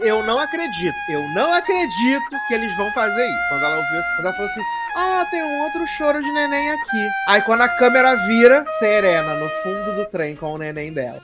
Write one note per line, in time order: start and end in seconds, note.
0.00 0.33 F#5
0.35 1.64 G#5
1.64 2.29 A#5
2.32 2.96 G#5
2.96 4.25 F5
4.25 4.58 F#5
4.58 4.89 A#5
4.89 6.19 G#5
6.21 6.87 A#5
6.87 7.51 G5
7.51 8.65 F5
8.65 10.12 D#5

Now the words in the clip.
eu não acredito. Eu não acredito que eles vão fazer isso. Quando ela ouviu, quando ela falou assim, ah, tem um outro choro de neném aqui. Aí quando a câmera vira, Serena no fundo do trem com o neném dela.